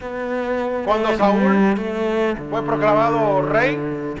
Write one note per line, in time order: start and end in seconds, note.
0.00 0.88 B3
0.88 1.18 A3
1.21 1.77 G3
1.77 2.36 A3
2.38 4.16 D3